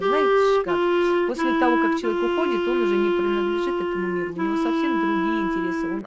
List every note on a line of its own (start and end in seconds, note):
0.01 0.65 G4
0.65 1.32 F4
1.35 2.00 E4
2.00 4.34 F4
4.36 6.01 E4